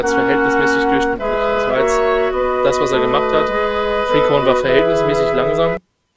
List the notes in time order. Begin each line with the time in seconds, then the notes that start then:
0.00 A#3 C#4 F#4 F#5
1.18 G#3 G#4 B4 E5
1.73 A#3 F#4 C#5
2.31 B3 B4 D#5
2.91 A3
3.47 G#3 G#4
4.05 B3 A4
4.37 F#4
4.63 E3 G#4 E5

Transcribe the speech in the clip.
jetzt verhältnismäßig durchschnittlich. Also war jetzt das, was er gemacht hat. Freecone war verhältnismäßig langsam.